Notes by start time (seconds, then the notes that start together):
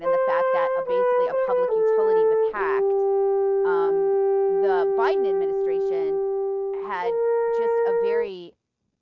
0.02 C5
0.86 B4
1.30 C5
1.48 B4
1.68 A4
2.56 G4
7.02 A#4